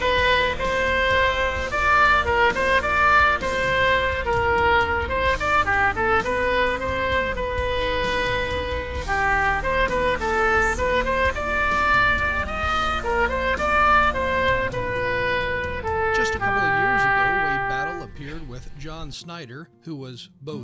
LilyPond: \new Staff \with { instrumentName = "oboe" } { \time 4/4 \tempo 4 = 106 b'4 c''2 d''4 | ais'8 c''8 d''4 c''4. ais'8~ | ais'4 c''8 d''8 g'8 a'8 b'4 | c''4 b'2. |
g'4 c''8 b'8 a'4 b'8 c''8 | d''2 dis''4 ais'8 c''8 | d''4 c''4 b'2 | a'4 g'2. | }